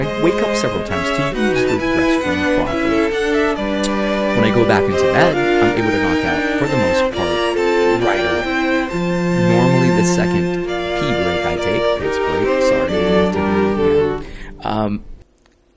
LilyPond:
<<
  \new Staff \with { instrumentName = "violin" } { \time 4/4 \tempo 4 = 135 dis''2 e''4 fis''8 gis''16 a''16 | gis''4 fis''4 e''4 fis''8 e''8 | d''2. dis''4 | f''4 g''2 a''4 |
ais''4 a''4 g''2 | a''1 | f''2 d''4 ais'4 | c''4 d''4 ais'4 a'4 | }
  \new Staff \with { instrumentName = "violin" } { \time 4/4 c''2 cis''4 b'4~ | b'2~ b'8 a'4. | b'2. c''4 | ais'2. c''4 |
d''4 a'4 d''4 c''4~ | c''1 | d''2 ais'4 g'4~ | g'4 a'4 g'4. fis'8 | }
  \new Staff \with { instrumentName = "viola" } { \time 4/4 gis'2. fis'4 | e'4 d'4 e'4 d'4~ | d'2 g'2 | f'4 dis'2. |
f'2. e'4 | f'1~ | f'2. dis'4~ | dis'4 d'2. | }
  \new Staff \with { instrumentName = "cello" } { \time 4/4 gis2 cis'4 dis'4 | e'4 b4 cis'4 d'4 | g2. c'4 | d'4 dis'4 d'4 c'4 |
ais4 c'4 ais4 c'4 | f1 | ais2. dis'4 | c'4 fis4 g4 d4 | }
>>